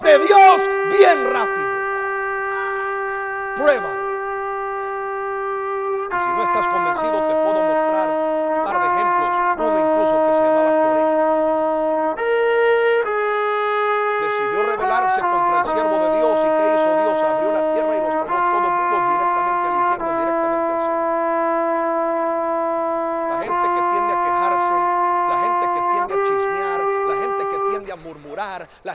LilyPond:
\new Staff \with { instrumentName = "trombone" } { \time 4/4 \tempo 4 = 69 g'1~ | g'2. f'4 | dis'2 f'4 dis'4~ | dis'2 ais'4 gis'4~ |
gis'4 fis'8 f'8 dis'2~ | dis'4 f'2 e'4~ | e'2. f'4~ | f'2 g'2 | }